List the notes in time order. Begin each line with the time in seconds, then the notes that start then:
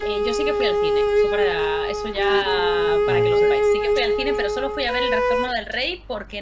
0.00 G#4
2.15 G4
2.44 G#4
4.87 B4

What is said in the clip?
Eh, yo sí que fui al cine, eso para eso ya para Vale, que lo vale. sepáis. Sí que fui al cine, pero solo fui a ver El Retorno del Rey porque